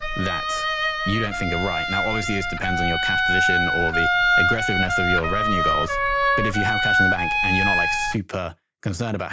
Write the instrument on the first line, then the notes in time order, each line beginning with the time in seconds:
oboe
0.00 D#5
1.30 F5
2.62 F#5
3.92 F5
4.56 F#5
4.88 F5
5.22 D#5
5.87 C#5
6.53 F#5
7.17 G#5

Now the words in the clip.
that you don't think are right. Now, obviously, this depends on your cash position or the aggressiveness of your revenue goals. But if you have cash in the bank and you're not like super concerned about